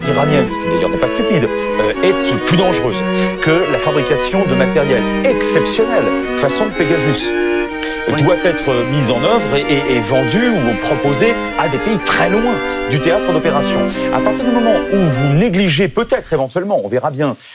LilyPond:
<<
  \new Staff \with { instrumentName = "violin" } { \time 4/4 \tempo 4 = 125 e''4 b'4 cis''4 b'4 | cis''4 dis''4 cis''4 fis''8 e''8 | dis''4 cis''4 dis''4 b'4 | cis''4 dis''8 e''8 fis''4 gis''4 |
g''2. f''4~ | f''4 g''2 f''4~ | f''4 g''4 f''4 dis''4 | d''4 c''4 d''4 dis''8 f''8 | }
  \new Staff \with { instrumentName = "violin" } { \time 4/4 gis'8 a'8 b'4. a'8 gis'8 b'8 | fis'4. gis'8 ais'4 cis''4~ | cis''8 b'8 ais'2 gis'4 | fis'2 gis'4 ais'4~ |
ais'2 c''2 | ais'2 c''2 | ais'8 gis'8 g'2.~ | g'8 f'8 dis'4 g'2 | }
  \new Staff \with { instrumentName = "viola" } { \time 4/4 b4 e'2~ e'8 dis'8 | cis'4 dis'8 e'8 fis'2~ | fis'2 dis'2 | cis'4 b8 cis'8 dis'4 f'4 |
dis'1 | d'4 dis'2. | d'2. c'4 | b4 c'4. d'8 c'4 | }
  \new Staff \with { instrumentName = "cello" } { \time 4/4 e8 fis8 gis4 a4 gis4 | ais4 b4 fis4 ais4 | b4 fis4 g4 gis4 | ais4 b4 c'4 d'4 |
dis'4. d'8 c'8 ais8 gis4 | ais4 dis'8 d'8 c'8 ais8 gis4 | ais4 b2 c'4 | g4 c4 b4 c'4 | }
>>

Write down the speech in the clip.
iranienne, ce qui d'ailleurs n'est pas stupide, euh, est plus dangereuse que la fabrication de matériel exceptionnel façon Pegasus doit être mise en œuvre et, et, vendue ou proposée à des pays très loin du théâtre d'opération. À partir du moment où vous négligez peut-être éventuellement, on verra bien,